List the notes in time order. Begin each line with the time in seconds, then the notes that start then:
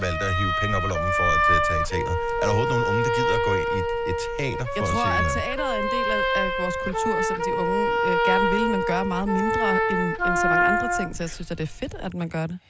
0.00 D#5
0.93 D5
1.90 A#4
4.64 C#5
5.56 C5
6.92 A4
7.38 A#4
9.26 A4
10.18 F4